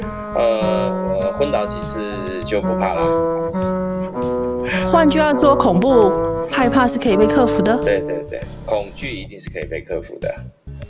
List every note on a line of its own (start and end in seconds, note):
0.00 0.59 G#3
0.60 1.18 F#3
1.18 2.61 G#3
2.61 2.90 F#3
2.93 3.52 E3
3.52 4.11 F#3
4.11 4.70 B2
4.71 5.28 F#3
5.28 5.87 B2
5.87 6.46 E3
6.49 7.07 C#3
7.07 8.25 D3